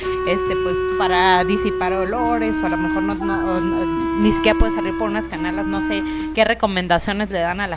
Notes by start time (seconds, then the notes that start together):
0.00 F#4
2.13 D#4
3.18 E4
5.33 D#4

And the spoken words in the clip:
este, pues para disipar olores o a lo mejor no- ni siquiera puede salir por unas canalas, no sé qué recomendaciones le dan a la